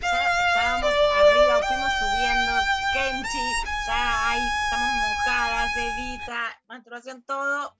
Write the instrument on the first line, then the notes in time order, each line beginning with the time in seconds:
violin
0.02 F5
0.82 D5
1.62 G5
3.23 A#5
3.65 G#5